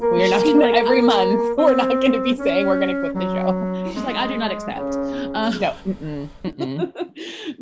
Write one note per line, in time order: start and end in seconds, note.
0.00 1.56 A#3
1.56 2.35 C4
2.37 3.13 C#4
3.13 3.92 F#3
3.94 4.73 G#3
4.74 5.53 C#3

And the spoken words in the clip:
We are not gonna, like, every month. We're not going to be saying we're going to quit the show." She's like, "I do not accept." Uh, no, mm-mm, mm-mm.